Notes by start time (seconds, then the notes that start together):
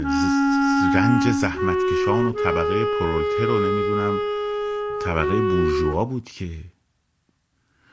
0.00 C#4
1.54 F#4
2.33 G#4
5.17 F#4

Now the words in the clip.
رنج زحمتکشان و طبقه پرولتر رو نمی‌دونم طبقه بورژوا بود که